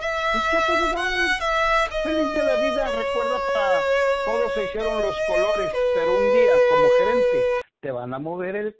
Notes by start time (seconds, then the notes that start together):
0.00 E5
0.96 F#5
1.40 E5
1.90 D#5
2.85 C#5
4.79 D#5
5.73 B4